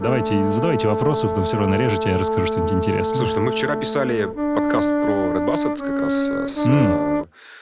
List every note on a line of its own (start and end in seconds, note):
0.00 4.34 A3
4.34 5.77 D4
5.77 6.50 C#4
6.55 7.24 D4